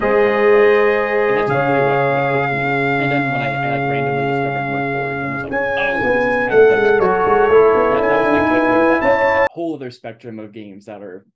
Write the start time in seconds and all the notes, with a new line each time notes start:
0.00 G#3 G#4 C5 D#5
1.47 C#3 C#5 F5
2.50 C#4 G#4
5.50 C#4 G#5
6.03 B3
6.48 A3 A4 F#5
6.75 G#3
6.98 F#3 F#4 C#5
7.25 G#3
7.48 A3 E4
7.74 B3
7.99 C#4 G#5
8.24 D4
8.37 D#4
8.50 B4
8.74 E4
9.01 C#4 C#5 A5